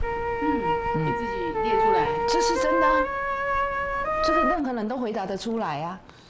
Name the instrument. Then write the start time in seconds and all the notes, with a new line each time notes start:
flute
0.01 A#4
1.53 A4
2.04 A#4
2.55 C5
3.03 C#5
4.04 D#5